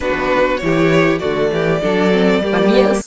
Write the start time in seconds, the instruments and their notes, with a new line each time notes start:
0.00 cello B3, viola D4, violin F#4 B4
0.57 cello E3, viola E4, violin G4 C#5
1.19 cello D3, viola A3, violin F#4 D5
1.50 cello E3, violin G4
1.81 cello F#3, viola D4, violin A4
2.11 viola C4
2.39 cello G3, viola A#3, violin G4